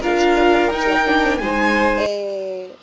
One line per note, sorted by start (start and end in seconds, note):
0.00 0.70 D4
0.00 0.71 F4
0.00 1.38 A#4
0.00 0.72 F5
0.70 1.39 D#4
0.70 1.05 D#4
0.70 1.38 G5
1.06 1.41 D4
1.38 2.06 G#3
1.38 2.06 D#4
1.38 2.06 C5
1.38 2.06 G#5